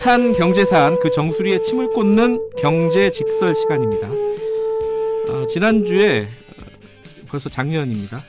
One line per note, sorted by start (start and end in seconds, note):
0.00 1.25 B4
1.27 2.52 A4
2.53 3.15 B4
3.15 4.07 A4
4.07 4.38 G#4
4.38 5.62 A4
5.64 6.26 G#4